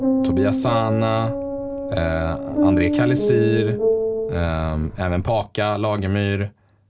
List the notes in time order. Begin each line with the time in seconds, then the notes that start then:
0.00 C4
0.64 C#4
2.55 D4
3.17 G#3
3.78 A3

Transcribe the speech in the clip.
Tobias Sana, eh, André Kalisir, eh, även Paka, Lagemyr.